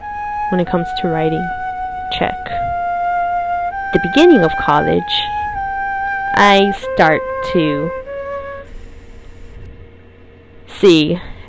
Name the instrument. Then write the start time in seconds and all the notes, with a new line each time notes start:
flute
0.00 G#5
0.64 F#5
2.47 F5
3.71 G5
4.95 G#5
5.54 G5
6.81 C5
8.04 C#5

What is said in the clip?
when it comes to writing. Check. The beginning of college I start to see